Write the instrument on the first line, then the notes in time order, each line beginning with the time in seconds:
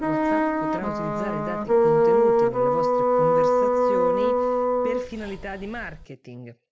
bassoon
0.00 D#4
0.81 G#3
1.67 A#3
2.52 B3